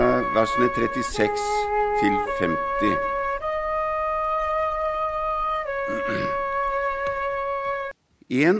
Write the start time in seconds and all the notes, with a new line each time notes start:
0.00 C#5
1.13 G#4
2.26 C#5
3.40 D#5
5.66 C#5